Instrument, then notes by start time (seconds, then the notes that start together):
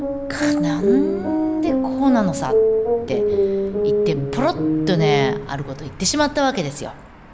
tuba
0.00 C#4
0.38 D4
0.81 G3
1.24 D#4
1.66 C4
2.07 C#4
2.49 A3
2.85 A#3
3.10 G#3
3.31 G3
3.73 G#3
4.13 C#3
4.54 D#3
4.96 G#3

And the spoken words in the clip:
なんでこうなのさって言って、ポロッとね、あること言ってしまったわけですよ。